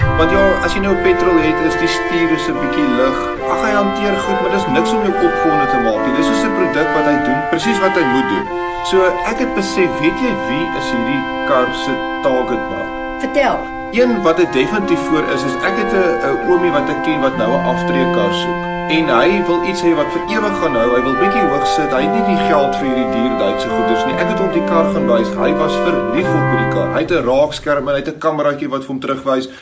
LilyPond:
<<
  \new Staff \with { instrumentName = "flute" } { \time 4/4 \tempo 4 = 71 c''2. d''4 | e''4 fis''4 g''4 e''4 | f''4 ais''4 a''4 g''4~ | g''1~ |
g''8 gis''2 g''4.~ | g''8 a''2.~ a''8~ | a''4 g''4 f''4 e''4 | f''8 e''8 d''8 c''8 d''4 c''4 | }
  \new Staff \with { instrumentName = "oboe" } { \time 4/4 g'4 a'2 b'4 | c''2 d''4 a'4~ | a'4 g'4 c''2~ | c''1~ |
c''4. cis''2 c''8~ | c''1 | d''2 b'4 c''4~ | c''2 b'4 g'4 | }
  \new Staff \with { instrumentName = "saxophone" } { \time 4/4 e'4 f'2. | g'4 a'4 g'4 e'4 | d'4 g'4 f'4 e'4~ | e'1~ |
e'8 f'2. e'8~ | e'8 f'2.~ f'8~ | f'4 g'2. | a'4 d'8 e'8 f'4 e'4 | }
  \new Staff \with { instrumentName = "double bass" } { \time 4/4 c'4 f'4 e'4 d'4 | c'4 b8 a8 b4 cis'4 | d'4 e'4 f'4 c'4~ | c'1~ |
c'8 f'8 dis'8 cis'8 c'8 ais4 c'8~ | c'8 f2 f'4 e'8 | d'8 c'8 b4 g4 c'4 | a8 f8 g2 c4 | }
>>